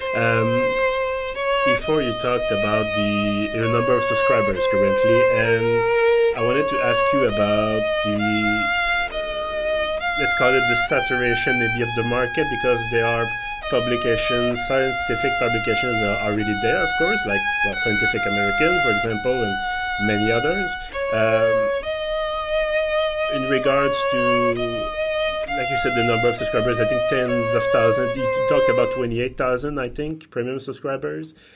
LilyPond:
\new Staff \with { instrumentName = "violin" } { \time 4/4 \tempo 4 = 66 c''4. cis''8 dis''2 | cis''4 c''4 ais'4 cis''4 | dis''4 f''4 dis''4 f''4 | g''4 gis''2 dis''4 |
f''2 fis''4 gis''8 fis''8 | f''4 fis''2 cis''4 | dis''2 cis''4 dis''4 | f''4 dis''4 cis''4 c''4 | }